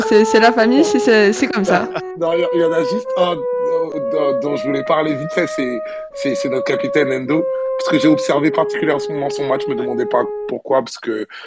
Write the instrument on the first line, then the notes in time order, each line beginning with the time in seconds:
horn
0.02 A4
0.56 G#4
1.09 F#4
2.21 B4
3.04 C5
3.33 B4
3.89 C#5
4.44 D#5
6.11 C#5
7.25 C5
8.34 G#4